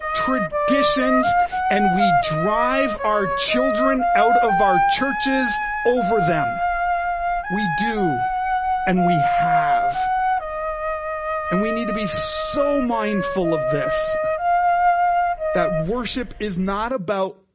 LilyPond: \new Staff \with { instrumentName = "flute" } { \time 4/4 \tempo 4 = 121 dis''4 d''4 dis''8 f''8 fis''4 | f''8 dis''4. cis''4 dis''4 | f''4 g''4 gis''2 | f''2. gis''4 |
fis''2 f''2 | fis''4 dis''2.~ | dis''2 cis''4 dis''4~ | dis''4 f''2 dis''4 | }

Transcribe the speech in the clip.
traditions and we drive our children out of our churches over them. We do. And we have. And we need to be so mindful of this that worship is not about